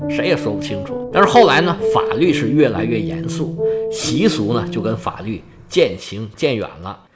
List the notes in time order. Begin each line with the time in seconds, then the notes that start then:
0.00 D4
0.67 C#4
0.87 B3
1.11 A3
1.33 G3
1.78 A3
2.24 D3
2.73 E3
3.56 A3
4.03 D#3
4.48 F3